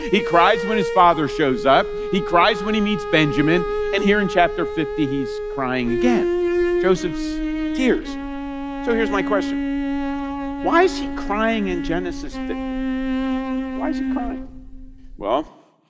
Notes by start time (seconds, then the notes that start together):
0.00 A#4
1.10 G#4
5.86 F4
6.94 D#4
8.03 C#4
12.31 C4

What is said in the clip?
He cries when his father shows up. He cries when he meets Benjamin. And here in chapter 50, he's crying again. Joseph's tears. So here's my question Why is he crying in Genesis 50? Why is he crying? Well,